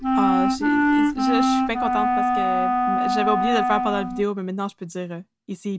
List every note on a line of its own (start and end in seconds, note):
0.00 0.57 C4
0.57 1.12 D4
1.12 1.70 C4
1.71 4.24 B3